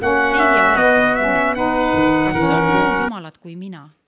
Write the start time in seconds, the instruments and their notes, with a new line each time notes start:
0.00 tuba A#3, saxophone C#4, oboe F#4, trumpet F#5
0.39 trumpet E5
0.76 tuba B3, saxophone B3, trumpet D#5
1.14 saxophone C#4, trumpet E5
1.54 saxophone D#4, oboe B4, trumpet F#5
1.93 tuba D#3
2.33 tuba E3, saxophone C#4, oboe A#4
2.71 tuba F#3